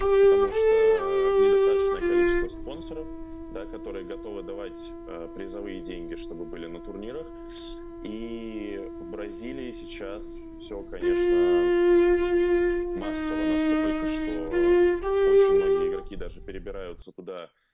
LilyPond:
\new Staff \with { instrumentName = "viola" } { \time 4/4 \tempo 4 = 120 g'4 a'4 g'2 | f'4 e'2.~ | e'1~ | e'1~ |
e'1~ | e'2 f'2~ | f'2 dis'2~ | dis'4 f'4 g'2 | }